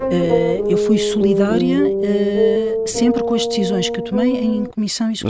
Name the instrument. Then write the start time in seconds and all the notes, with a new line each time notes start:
tuba
0.00 C4
0.29 A#3
0.57 G#3
1.19 G3
1.49 F3
1.76 G3
2.34 A3
2.94 A#3
4.12 B3